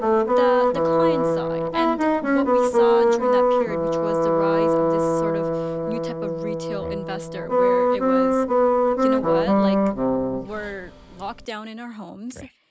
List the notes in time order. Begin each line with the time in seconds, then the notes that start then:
0.00 A3
0.26 B3
0.72 E3
1.72 E4
1.98 D#4
2.22 C#4
2.44 B3
2.72 A#3
3.18 B3
3.65 E3
7.48 B3
7.98 C4
8.47 B3
8.96 C4
9.22 E3
9.45 G3
9.94 C3